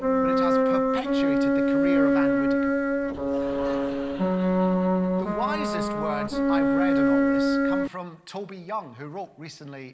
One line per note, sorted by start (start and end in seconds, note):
0.00 1.02 C4
1.02 3.13 C#4
3.15 4.18 C#3
4.18 5.23 F#3
5.23 6.28 G#3
6.30 7.88 C#4